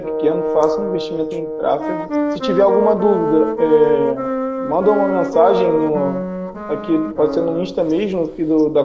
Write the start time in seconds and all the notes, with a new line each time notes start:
0.00 D#3
1.78 D#4
2.08 D4
2.39 C4
2.65 A#3
2.97 A3
3.55 A#3
4.14 C4
4.78 C#4
5.32 A#3
5.93 F#3
6.53 G#3
7.14 C#3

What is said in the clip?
pequeno, faça um investimento em tráfego. Se tiver alguma dúvida, é, manda uma mensagem no, aqui, pode ser no Insta mesmo, aqui do, da